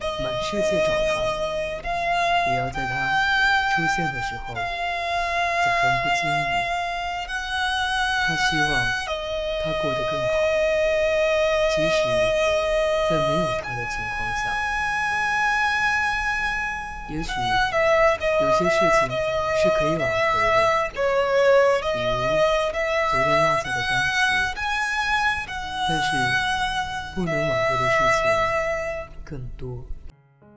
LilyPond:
\new Staff \with { instrumentName = "violin" } { \time 4/4 \tempo 4 = 66 dis''2 f''4 g''4~ | g''4 f''2. | fis''2 dis''2~ | dis''2. gis''4~ |
gis''2. fis''8 e''8 | dis''8 e''8 dis''4 e''4 cis''4 | dis''4 e''4 fis''4 gis''4 | fis''2 e''2 | }